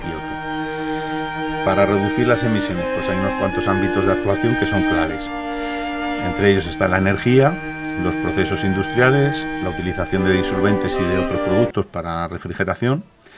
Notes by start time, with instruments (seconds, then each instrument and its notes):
0.00 cello D#3, viola D#4, violin A#4 G5
1.96 cello D#4
2.32 cello D4
2.73 cello C4, violin C5 G#5
3.49 cello D4, viola F4, violin A#4
4.27 viola D#4, cello D#4, violin G5
5.06 cello A#3, viola D4, violin F5
6.64 cello D#3, viola D#4, violin G5
10.14 cello B3, viola D4, violin G4
10.92 cello C4, viola C4, violin D#5
11.29 cello A#3, viola D4, violin D5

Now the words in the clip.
Kioto. Para reducir las emisiones, pues hay unos cuantos ámbitos de actuación que son claves. Entre ellos está la energía, los procesos industriales, la utilización de disolventes y de otros productos para refrigeración,